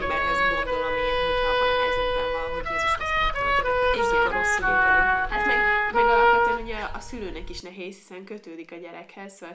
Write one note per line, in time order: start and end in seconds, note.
0.00 0.66 C#5
0.66 2.63 B4
2.64 2.97 E5
2.99 3.32 D#5
3.34 3.63 C#5
3.63 3.96 B4
3.97 4.29 A#4
4.30 4.61 G#4
4.61 5.27 F#4
5.30 5.93 G#4
5.93 6.59 A#4